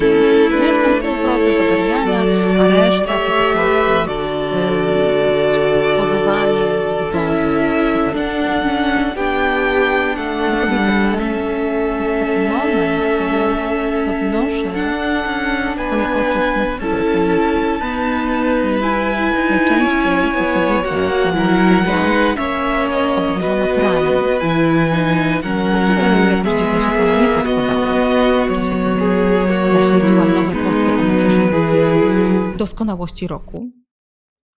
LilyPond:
<<
  \new Staff \with { instrumentName = "violin" } { \time 4/4 \tempo 4 = 59 a'8 b'8 cis''4 d''4 e''4 | d''2. e''4 | fis''4 g''4 fis''4 e''4~ | e''2~ e''8 fis''4 gis''8~ |
gis''8 a''2 gis''4.~ | gis''8 fis''4. e''8 dis''4. | gis''4 fis''4 e''4 dis''4 | cis''2 b'2 | }
  \new Staff \with { instrumentName = "violin" } { \time 4/4 e'4 a'4. d''8 cis''8 b'8 | a'1~ | a'4 g'4 a'2~ | a'2.~ a'8 b'8~ |
b'8 a'4 b'2 cis''8~ | cis''4 ais'8 b'8 cis''4 b'4~ | b'4 ais'4 gis'4 fis'4~ | fis'8 gis'8 fis'8 e'8 dis'4 gis'4 | }
  \new Staff \with { instrumentName = "viola" } { \time 4/4 cis'8 d'8 e'4 fis'4 g'4 | fis'2. e'4 | d'8 cis'8 d'2 cis'4~ | cis'2~ cis'8 d'4.~ |
d'8 e'4 b4 e'4.~ | e'8 fis'8 e'8 dis'8 cis'4 fis'4 | e'8 dis'8 cis'4 b2~ | b4 ais4 b4 e'4 | }
  \new Staff \with { instrumentName = "cello" } { \time 4/4 a2 fis4 a4 | d2. cis'4 | d'4 b4 a8 g8 a4~ | a2~ a8 d'8 cis'8 b8~ |
b8 cis'4 dis'4 e'8 dis'8 cis'8 | b8 ais8 fis8 gis8 ais4 b4 | e4 fis4 gis8 ais8 b4 | fis2 gis8 fis8 e8 fis8 | }
>>